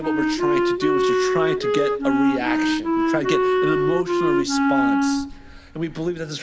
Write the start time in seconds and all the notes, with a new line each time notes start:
0.00 D#4
0.36 F4
0.77 F#4
1.58 G#4
1.98 C#4
2.40 D#4
2.81 E4
3.21 F#4
4.04 F4
4.45 C#4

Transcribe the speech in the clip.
what we're trying to do is we're trying to get a reaction. We're trying to get an emotional response. And we believe that this